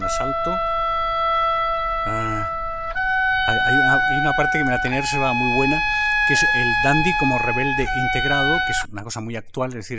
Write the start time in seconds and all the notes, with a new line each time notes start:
0.00 E5
2.94 F#5
4.91 G#5
7.85 F#5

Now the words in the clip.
las salto. Ah, hay, una, parte que me la tenía reservada muy buena, que es el dandy como rebelde integrado, que es una cosa muy actual, es decir,